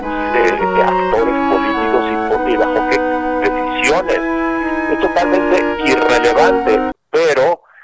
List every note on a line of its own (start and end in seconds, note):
0.00 0.58 G#3
0.00 0.29 D#4
0.00 0.57 B4
0.00 0.58 G#5
0.29 0.55 F4
0.55 1.15 F#3
0.55 1.13 F#4
0.55 0.85 A#4
0.55 1.15 A#5
0.85 1.13 C5
1.15 1.73 C#4
1.15 2.31 E4
1.15 2.31 C#5
1.15 1.71 G#5
1.71 2.32 A3
1.71 4.02 F#5
2.31 4.05 B3
2.31 4.03 D#4
2.31 5.19 B4
4.02 5.18 E4
4.02 4.61 E4
4.02 5.75 G#5
4.61 5.18 D#4
5.18 5.77 D4
5.18 5.76 F4
5.18 6.92 A#4
5.76 6.34 D#4
5.76 6.35 D#4
5.76 6.92 F#5
6.34 6.63 A#3
6.34 6.63 C#4
6.63 6.92 C4
6.63 6.92 D#4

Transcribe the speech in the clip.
eh, actores políticos y, y bajo qué decisiones? Es totalmente irrelevante, pero